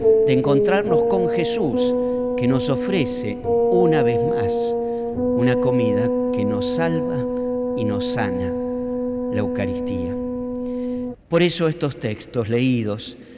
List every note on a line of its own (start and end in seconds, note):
0.00 0.42 A3
0.42 0.85 G#3
0.86 1.71 A#3
1.71 3.43 B3
3.43 5.15 A#3
5.15 11.15 B3